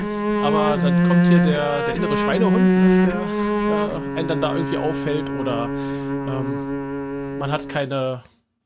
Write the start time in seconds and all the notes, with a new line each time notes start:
0.00 G#3
0.75 F3
1.56 A#3
1.97 G#3
2.32 F#3
3.11 G#3
3.90 C#3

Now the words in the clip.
aber dann kommt hier der, der innere Schweinehund, ne, der äh, einen dann da irgendwie auffällt oder ähm, man hat keine,